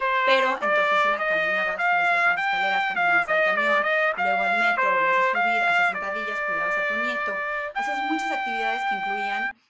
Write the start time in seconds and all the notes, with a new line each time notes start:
0.00 C5
0.61 D5
1.18 D#5
1.77 F5
2.36 G5
2.95 F5
3.27 D#5
3.56 D5
3.83 D#5
4.17 F5
4.77 C5
5.34 F5
5.94 D5
7.74 G5